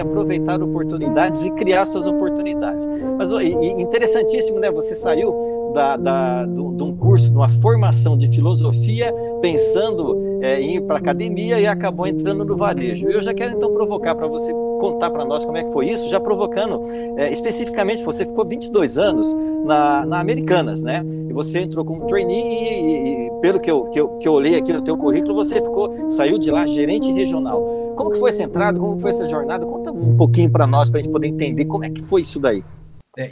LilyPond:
\new Staff \with { instrumentName = "tuba" } { \time 4/4 \tempo 4 = 60 dis4 dis'4 d'4 c'8 ais8 | a4 ais4 f4 ais,4~ | ais,4 ais8 a8 g4 f4 | dis8 f8 g8 gis8 ais2~ |
ais2. dis'4 | dis2 ais2~ | ais8 c'8 d'8 ais8 dis'8 d'8 c'8 ais8 | gis8 f8 ais4 ais,4 dis4 | }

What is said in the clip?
aproveitar oportunidades e criar suas oportunidades. Mas e, interessantíssimo, né? Você saiu da, da, de um curso, de uma formação de filosofia, pensando é, em ir para a academia e acabou entrando no varejo. E eu já quero então provocar para você contar para nós como é que foi isso, já provocando é, especificamente, você ficou 22 anos na, na Americanas, né? E você entrou como trainee e, e, e pelo que eu, que, eu, que eu olhei aqui no teu currículo, você ficou, saiu de lá gerente regional. Como que foi essa entrada? Como foi essa jornada? Conta um pouquinho para nós, para a gente poder entender como é que foi isso daí. É,